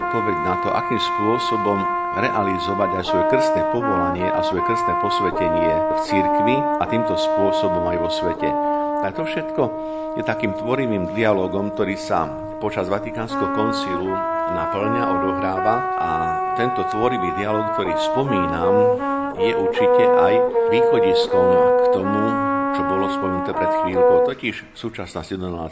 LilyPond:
\new Staff \with { instrumentName = "trombone" } { \time 4/4 \tempo 4 = 79 f'1 | dis'4 cis'8 dis'8 f'4 dis'4 | d'4 dis'2 d'4 | dis'1~ |
dis'4. cis'4 e'4 cis'8~ | cis'8 fis'2~ fis'8 e'8 dis'8 | cis'8 b8 cis'8 ais8 b4 ais4 | b4 cis'2 dis'8 b8 | }